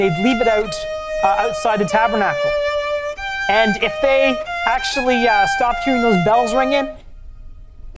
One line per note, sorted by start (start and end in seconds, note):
0.00 0.63 F5
0.65 1.89 D#5
1.89 3.16 D5
3.16 3.80 G5
3.80 4.44 D#5
4.46 4.77 F5
4.77 4.93 G5
4.93 5.06 G#5
5.06 5.69 G5
5.70 6.32 F5
6.32 6.96 D#5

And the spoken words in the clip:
they'd leave it out uh, outside the tabernacle. And if they actually uh, stopped hearing those bells ringing,